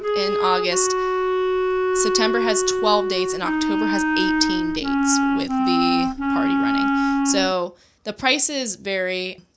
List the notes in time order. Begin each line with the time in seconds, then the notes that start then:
0.00 G#4
0.68 F#4
3.42 D#4
4.80 C#4
5.45 C4
6.17 C#4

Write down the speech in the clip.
in August. September has 12 dates and October has 18 dates with the party running. So the prices vary.